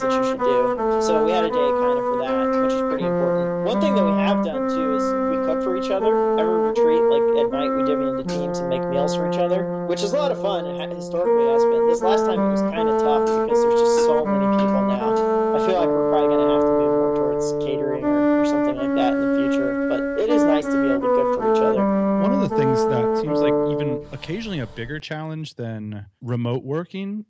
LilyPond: \new Staff \with { instrumentName = "bassoon" } { \time 4/4 \tempo 4 = 80 c'8 b8 a4 b4 c'4 | f4 g4 c'2 | a4 ais4 c'4 f4~ | f2. ais4 |
a8 g8 a4 ais4 g4 | a4 d2. | d'4 cis'2 d'8 cis'8 | b8 a8 g4 a4 d4 | }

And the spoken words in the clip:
that you should do. So we had a day kind of for that, which is pretty important. One thing that we have done too is we cook for each other. Every retreat, like at night, we divvy into teams and make meals for each other, which is a lot of fun. It historically has been. This last time it was kind of tough because there's just so many people now. I feel like we're probably going to have to move more towards catering or, or something like that in the future. But it is nice to be able to cook for each other. One of the things that seems like even occasionally a bigger challenge than remote working